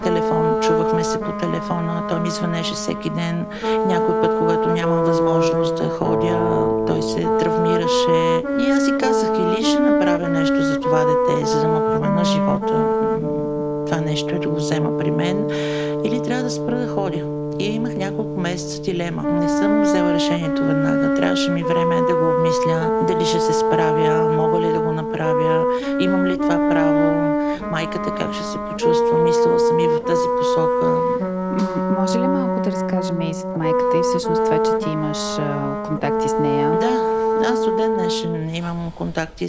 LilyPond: \new Staff \with { instrumentName = "bassoon" } { \time 4/4 \tempo 4 = 50 a4 gis2 a4 | e4 a,4 a8 b8 cis'8 a8 | d'8 cis'8 b8 a8 g8 a8 d4~ | d1 |
d'4 cis'4 b4 a4~ | a4 b8 cis'8 d'4 gis4 | ais4 b4 fis2 | b8 a8 gis4 a2 | }